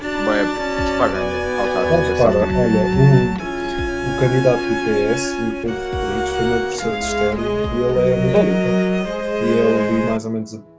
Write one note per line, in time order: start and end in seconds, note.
0.00 0.57 D4
0.00 3.41 F#4
0.00 2.26 D5
0.00 1.14 A5
0.58 1.13 C#4
1.13 2.26 B3
1.13 2.27 G#5
2.26 3.39 F#3
2.26 9.04 C#5
2.26 3.38 A5
3.38 5.66 C#4
3.38 5.67 F4
3.38 5.65 G#5
5.66 6.79 A#3
5.66 6.80 F#4
5.66 6.78 F#5
6.78 7.94 G#3
6.78 7.92 G#4
6.78 7.35 F5
7.37 10.17 D#5
7.92 9.05 F#3
7.92 9.05 A#4
9.04 10.17 G#3
9.04 10.17 G#4
9.04 10.17 C5